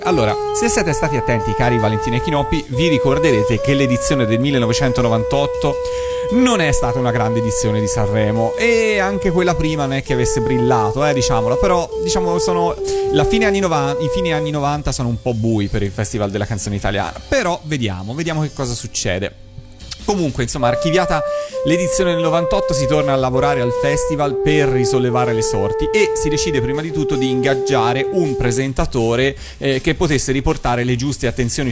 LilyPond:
\new Staff \with { instrumentName = "horn" } { \time 4/4 \tempo 4 = 67 gis'4 a'2 b'4 | cis''4 b'2.~ | b'2.~ b'16 a'8.~ | a'16 b'4 a'4 g'4 b'8.~ |
b'16 c''2.~ c''8.~ | c''2. d''4 | c''2 b'4 g'4 | a'2 g'2 | }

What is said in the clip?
Allora, se siete stati attenti, cari Valentino e Chinoppi, vi ricorderete che l'edizione del 1998 non è stata una grande edizione di Sanremo e anche quella prima non è che avesse brillato, eh, diciamolo, però diciamo sono la fine anni 90, i fine anni 90 sono un po' bui per il Festival della canzone italiana, però vediamo, vediamo che cosa succede. Comunque, insomma, archiviata l'edizione del 98, si torna a lavorare al festival per risollevare le sorti e si decide prima di tutto di ingaggiare un presentatore eh, che potesse riportare le giuste attenzioni